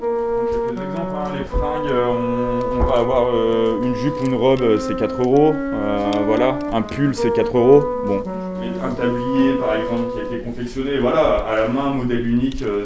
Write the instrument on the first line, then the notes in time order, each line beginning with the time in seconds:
bassoon
0.00 A#3
0.74 F#3
1.48 B3
4.55 C4
5.30 C#4
6.01 D4
6.76 G#3
7.15 A#3
7.52 B3
8.24 F#3
8.95 B3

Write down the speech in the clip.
On peut prendre quelques exemples. hein. Les fringues, euh, on, on va avoir euh, une jupe ou une robe, euh, c'est 4 euros. Euh, voilà, un pull, c'est 4 euros. Bon. Un tablier, par exemple, qui a été confectionné, voilà, à la main, modèle unique, euh,